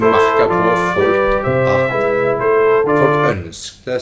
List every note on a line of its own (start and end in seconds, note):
0.00 0.47 A3
0.00 0.48 E4
0.00 0.94 A4
0.00 0.48 C5
0.48 0.94 F3
0.48 0.96 F4
0.48 1.43 D5
0.94 1.42 G3
0.94 1.89 G4
0.94 1.43 B4
1.43 1.91 C3
1.43 1.90 C5
1.43 2.38 E5
1.89 2.39 G#3
1.89 2.84 E4
1.89 2.38 B4
2.38 2.84 A3
2.38 3.33 A4
2.38 2.86 C5
2.84 3.31 D3
2.84 3.33 F4
2.84 3.33 D5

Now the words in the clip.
merker på folk at Folk ønsket